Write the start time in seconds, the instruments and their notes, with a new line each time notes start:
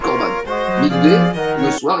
0.00 cello A#3, trombone F4, violin A#4, flute C#5
0.45 cello G#3, trombone F#4, violin C5, flute D#5
0.67 cello F#3
0.88 cello F3, trombone G#4, violin D5, flute F5
1.33 cello D#3, trombone A#4, violin D#5, flute F#5
1.58 violin C#5